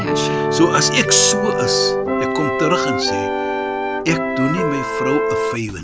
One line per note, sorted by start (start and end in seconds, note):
0.00 1.01 D3
0.00 1.05 A3
0.00 1.02 F#4
0.00 2.06 D5
1.02 2.04 G3
1.02 2.05 B3
1.02 4.55 G4
2.05 3.05 C4
2.05 2.82 E5
2.82 3.01 F5
3.01 4.06 B3
3.01 4.05 D4
3.01 4.02 G5
4.07 4.56 C4
4.07 5.56 E4
4.07 4.56 E5
4.56 5.56 A3
4.56 5.56 A4
4.56 5.56 C5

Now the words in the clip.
Ja, Sheikh. So as ek so is, ek kom terug en sê ek doen nie my vrou 'n favour